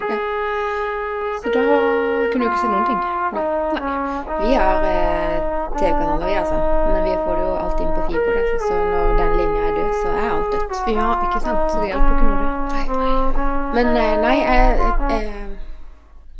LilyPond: \new Staff \with { instrumentName = "trombone" } { \time 4/4 \tempo 4 = 126 gis'2. ais'4~ | ais'4 f'2 dis'4 | cis'4 dis'2. | d'4 dis'2.~ |
dis'4 ais'4 gis'2~ | gis'2~ gis'8 fis'8 f'4 | dis'4 cis'2 c'4 | cis'4 dis'2 f'8 cis'8 | }